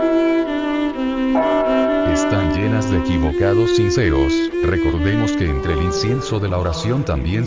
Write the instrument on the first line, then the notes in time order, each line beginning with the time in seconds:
viola
0.00 E4
0.46 D4
0.94 C4
1.42 D4
1.64 C4
1.87 D4
2.60 C4
3.30 F4
4.02 E4
4.52 F4
4.74 E4
4.96 D4
5.45 G4